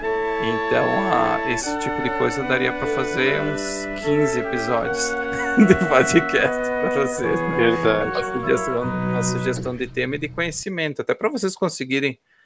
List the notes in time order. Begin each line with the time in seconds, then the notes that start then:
0.00 A3 E4 C#5 A5
1.62 D4 A4 F#5
2.02 C#4
2.40 B3 B4
2.81 A3
3.21 G3 E5
4.02 A3 C#4 A4
4.43 G4
4.81 A#3 F#4 F#5
5.60 E5
6.38 B3 D#5
7.22 E3 G#4 C#5
7.99 F#3 A#3 F#4
8.41 E4
8.79 B2 F#3 D#4 B4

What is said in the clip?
Então, esse tipo de coisa daria para fazer uns 15 episódios de podcast para vocês, né? Verdade. É uma, sugestão, uma sugestão de tema e de conhecimento, até para vocês conseguirem